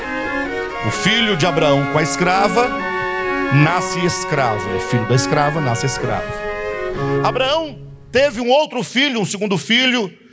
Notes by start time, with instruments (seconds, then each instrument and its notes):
0.00 double bass C4, cello D#4, viola C5, trumpet G#5
0.25 double bass C#4, cello F4
0.45 double bass D#4, cello F#4, viola A#4, trumpet F#5
0.69 cello A#4, viola C#5, trumpet F5
0.94 double bass G#3, cello G#4, trumpet F#5
1.17 viola C5
1.39 double bass C#4, viola C#5, trumpet F5
2.32 double bass A3, cello C#4, trumpet F#5
2.55 double bass G#3
2.75 double bass F#3, cello F#4, trumpet A5
3.24 double bass C#4, trumpet G#5
3.45 cello F4
3.69 double bass F#3, cello F#4, trumpet A#5
4.40 double bass G#3
4.63 double bass A#3
4.86 double bass B3
5.10 double bass C#4, trumpet G#5
5.32 cello F4
5.53 double bass F#3, cello A#4, trumpet F#5
6.03 double bass G#3, cello G#4, trumpet D#5
6.47 viola C5
6.73 cello F#4
6.94 double bass C#3, cello F4, viola G#4, trumpet C#5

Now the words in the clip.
O filho de Abraão com a escrava nasce escravo, ele é filho da escrava, nasce escravo. Abraão teve um outro filho, um segundo filho,